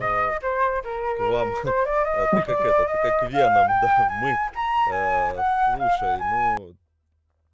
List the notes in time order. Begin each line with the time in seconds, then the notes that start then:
0.00 D#5
0.41 C5
0.84 A#4
1.65 C5
1.85 D5
2.04 D#5
2.46 D5
2.87 D#5
3.33 F5
3.67 G5
4.09 G#5
4.55 A#5
4.91 G#5
5.36 F#5
5.78 F5
5.96 F#5
6.19 G#5